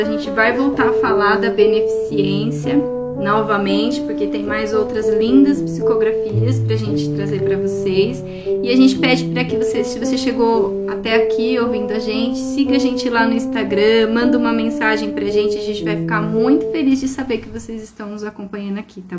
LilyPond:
\new Staff \with { instrumentName = "tuba" } { \time 4/4 \tempo 4 = 114 d'8 cis'8 b8 a8 g4 a4 | d4 b4 cis'4 d'4~ | d'8 cis'8 b8 a8 g8 e8 a4 | a,4 d4 g4 fis4 |
g4 e4 a8 b8 c'4 | g4 a4 b4 c'4 | b4 c'4 cis'4 d'4~ | d'4 gis4 e4 a4 | }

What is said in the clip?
A gente vai voltar a falar da beneficência novamente, porque tem mais outras lindas psicografias para a gente trazer para vocês. E a gente pede para que você, se você chegou até aqui ouvindo a gente, siga a gente lá no Instagram, manda uma mensagem para a gente. A gente vai ficar muito feliz de saber que vocês estão nos acompanhando aqui, tá